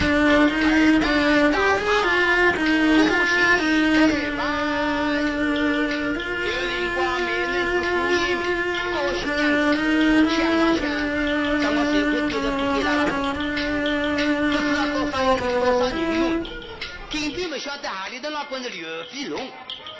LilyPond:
\new Staff \with { instrumentName = "cello" } { \time 4/4 \tempo 4 = 117 d'4 dis'4 d'4 g'8 gis'8 | f'4 dis'4 f'4 dis'4 | d'1 | f'1~ |
f'2 d'4 dis'4 | e'4 d'2. | cis'4 d'8 cis'8 d'2~ | d'4. c'8 b4 e'4 | }